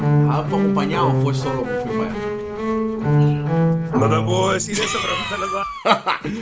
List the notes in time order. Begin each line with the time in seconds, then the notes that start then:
0.00 D3
0.48 G3
0.96 C3
1.43 C4
1.64 B3
1.88 A3
2.12 G#3
2.57 A3
3.03 D3
3.47 E3
3.97 A2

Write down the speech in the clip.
¿Han fue acompañado o fue solo por fin para allá? No te puedo decir eso, pero a-